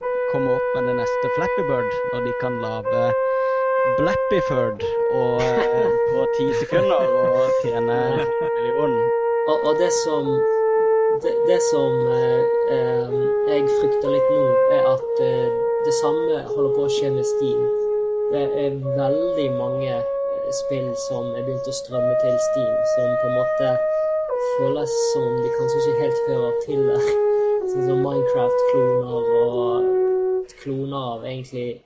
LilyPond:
\new Staff \with { instrumentName = "horn" } { \time 4/4 \tempo 4 = 63 b'2. c''4~ | c''4 ais'2 c''4 | ais'2~ ais'8. a'4 ais'16~ | ais'4.~ ais'16 gis'4 c''4 ais'16~ |
ais'4~ ais'16 gis'2~ gis'8 cis''16~ | cis''2. dis''4~ | dis''4. b'8 ais'2 | gis'4 fis'8 b'4 ais'8 fis'4 | }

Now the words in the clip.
komme opp med det neste Flappy Bird når de kan lage Blappyford og, eh, på ti sekunder og tjene en million. Og, og det som det, det som eh, jeg frykter litt nå, er at eh, det samme holder på å skje med Steam. Det er veldig mange eh, spill som er begynt å strømme til Steam, som på en måte føles som om de kanskje ikke helt hører til der. Sånn som Minecraft-kloner og kloner av egentlig